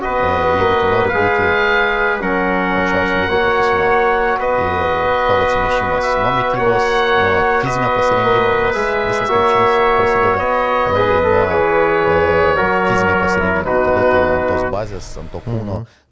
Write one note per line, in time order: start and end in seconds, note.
0.00 1.09 F#4
0.00 2.21 B4
0.00 1.07 D#5
0.06 0.58 B3
0.58 1.12 A#3
1.07 2.20 G#4
1.07 2.17 F5
1.14 2.21 G#3
2.20 3.27 F#3
2.20 3.29 C#4
2.20 3.29 A#4
2.20 4.39 F#5
3.27 4.37 A#3
3.27 8.73 F#4
3.27 4.38 C#5
4.38 6.56 B3
4.38 6.55 B4
4.38 6.01 D#5
6.01 6.56 E5
6.55 7.65 A#3
6.55 7.64 C#5
6.55 7.64 F#5
7.64 8.19 B3
7.64 9.29 B4
7.64 8.73 D#5
8.22 8.75 A#3
8.73 9.28 G#3
8.73 9.27 G#4
8.73 10.36 E5
9.27 10.37 A#3
9.27 10.91 F#4
9.27 10.94 C#5
10.37 11.46 B3
10.37 11.47 D#5
10.94 11.21 G#4
10.94 12.56 B4
11.22 11.49 A4
11.47 12.56 E3
11.47 12.56 G#4
11.47 13.64 C#5
12.56 13.67 F#3
12.56 13.38 F#4
12.56 13.65 A#4
13.38 13.63 E4
13.63 14.76 B2
13.63 14.72 D#4
13.63 14.75 F#4
13.63 14.73 B4